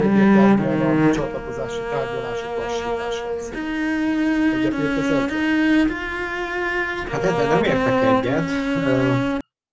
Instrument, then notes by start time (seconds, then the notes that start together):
cello
0.00 G3
0.58 D#3
1.17 A#3
3.53 D#4
4.71 C#4
5.29 D#4
5.88 F4
7.07 A#3
7.65 C4
8.24 C#4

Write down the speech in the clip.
egyértelműen a csatlakozási tárgyalások lassítása a célja. Egyetértesz ezzel? Hát ezzel nem értek egyet. Uh,